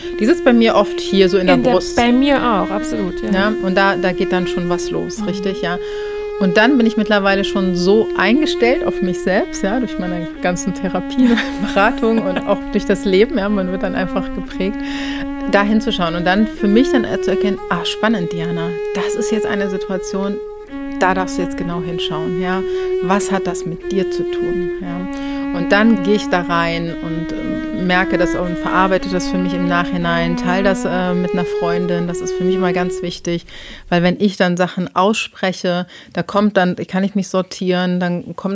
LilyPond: \new Staff \with { instrumentName = "viola" } { \time 4/4 \tempo 4 = 58 f'2 dis'4 f'4~ | f'4 gis'2 f'4~ | f'4 dis'4 cis'2~ | cis'4 c'4 cis'4. dis'8 |
f'8 fis'8 gis'2. | cis'4 fis'2 f'4 | cis'2 dis'4 e'8 dis'8 | cis'4 b4 gis'4 fis'4 | }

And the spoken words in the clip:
Die sitzt bei mir oft hier so in, in der, Brust. bei mir auch, absolut, ja. ja und da, da geht dann schon was los, mhm. richtig, ja. Und dann bin ich mittlerweile schon so eingestellt auf mich selbst, ja, durch meine ganzen Therapien, Beratung und auch durch das Leben, ja, man wird dann einfach geprägt, da hinzuschauen und dann für mich dann zu erkennen, ah, spannend, Diana, das ist jetzt eine Situation, da darfst du jetzt genau hinschauen, ja. Was hat das mit dir zu tun, ja? Und dann gehe ich da rein und äh, merke das und verarbeite das für mich im Nachhinein, teile das äh, mit einer Freundin, das ist für mich immer ganz wichtig, weil wenn ich dann Sachen ausspreche, da kommt dann, kann ich mich sortieren, dann kommen